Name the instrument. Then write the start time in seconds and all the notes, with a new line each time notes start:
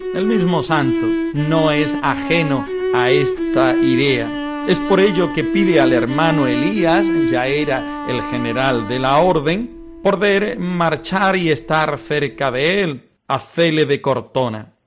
viola
0.00 F#4
0.67 E4
1.35 D4
2.03 C#4
2.67 F#4
3.37 E4
4.05 D4
5.39 E4
6.07 D4
6.75 E4
7.42 D4
9.43 E4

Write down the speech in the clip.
El mismo santo no es ajeno a esta idea. Es por ello que pide al hermano Elías, ya era el general de la orden, poder marchar y estar cerca de él, a Cele de Cortona.